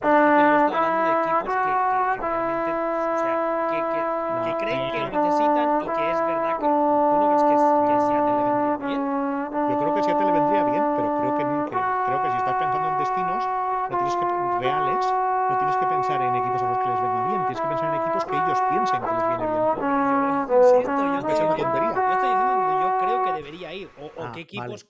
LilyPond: \new Staff \with { instrumentName = "trombone" } { \time 4/4 \tempo 4 = 82 d'4 e'4 fis'4 e'4~ | e'2. d'4 | e'4 d'2. | cis'4 d'2. |
fis'2. f'4 | fis'1 | e'4 fis'4 e'8 dis'8 cis'4 | b8 cis'8 dis'8 e'8 fis'2 | }